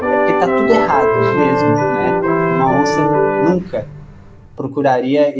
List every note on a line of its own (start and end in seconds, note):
0.00 0.44 B3
0.00 0.46 D4
0.00 0.90 G4
0.00 0.45 D5
0.45 0.67 C4
0.45 0.68 C4
0.45 0.88 E5
0.67 0.89 B3
0.67 0.90 D4
0.88 1.12 A3
0.88 1.35 E4
0.88 1.80 A4
0.88 1.76 C5
1.13 1.33 G3
1.33 1.55 F3
1.33 2.24 D4
1.58 1.79 D3
1.76 2.01 G3
1.76 2.70 G4
1.76 2.21 B4
2.01 2.20 F3
2.20 2.65 E3
2.20 2.68 E4
2.20 2.66 C5
2.66 2.90 F#3
2.66 3.57 D4
2.66 3.34 A4
2.66 3.10 D5
2.90 3.12 D3
3.13 3.58 G3
3.13 3.57 B4
3.34 3.57 G4